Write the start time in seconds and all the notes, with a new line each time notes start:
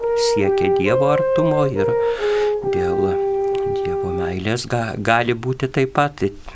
0.00 A#4
0.43 G4
0.84 C5
1.75 A#4
2.18 G#4
2.62 G4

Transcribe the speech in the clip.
siekia Dievo artumo ir dėl Dievo meilės ga, gali būti taip pat.